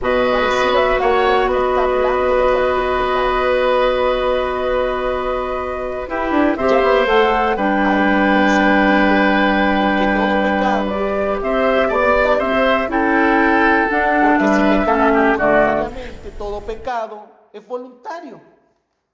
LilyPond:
<<
  \new Staff \with { instrumentName = "flute" } { \time 4/4 \tempo 4 = 121 dis''4. e''8 fis''4 dis''4~ | dis''1~ | dis''1~ | dis''16 b'4 e''4 fis''4 g''8.~ |
g''1~ | g''2 d''4 e''4 | d''4 e''4 g''2 | fis''4 e''2 d''4 | }
  \new Staff \with { instrumentName = "oboe" } { \time 4/4 b'2 cis''4 b'4~ | b'1~ | b'1~ | b'16 g'4 c''2 b'8.~ |
b'1~ | b'2. c''4 | d''4 c''4 a'2~ | a'4 b'4 a'8 g'8 fis'4 | }
  \new Staff \with { instrumentName = "clarinet" } { \time 4/4 fis'1~ | fis'1~ | fis'1~ | fis'16 e'4 g'4 a'4 d'8.~ |
d'1~ | d'2 g'2~ | g'2 e'2 | d'2 cis'4 a4 | }
  \new Staff \with { instrumentName = "bassoon" } { \time 4/4 b,4 b4 ais4 b4~ | b1~ | b1~ | b16 e'8 d'8 c'8 b8 a4 g8.~ |
g1~ | g2. c'4 | b4 c'4 cis'2 | d'4 g4 a4 d4 | }
>>